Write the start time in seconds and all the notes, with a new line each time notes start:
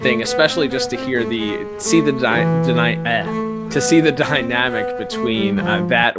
0.00 A3
0.25 B3
0.48 C4
0.70 B3
0.92 C4
1.17 A3
1.38 G#3
1.84 A3
2.34 E3
3.25 A3
3.73 B3
4.20 C4
4.66 B3
5.11 A3
5.35 G3
5.60 F3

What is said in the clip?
thing, especially just to hear the see the dy- deny eh, to see the dynamic between uh, that